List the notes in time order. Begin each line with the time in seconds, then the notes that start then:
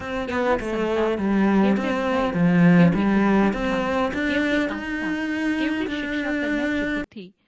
0.00 C4
0.29 B3
0.60 A3
1.17 G3
1.76 C4
2.33 F3
2.94 G3
3.53 C4
4.13 D4
4.69 D#4
5.87 D4